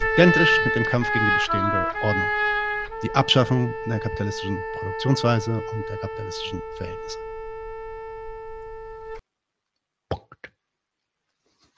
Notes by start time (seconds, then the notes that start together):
0.00 A4
1.00 G#4
1.47 E4
1.93 G#4
2.89 A4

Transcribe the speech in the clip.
identisch mit dem Kampf gegen die bestehende Ordnung. Die Abschaffung der kapitalistischen Produktionsweise und der kapitalistischen Verhältnisse. Punkt.